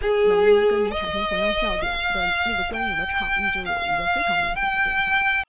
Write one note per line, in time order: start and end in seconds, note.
0.01 0.91 G#4
0.91 1.81 D#5
1.81 2.72 F5
2.73 3.64 G5
3.65 4.55 F5
4.55 5.44 G5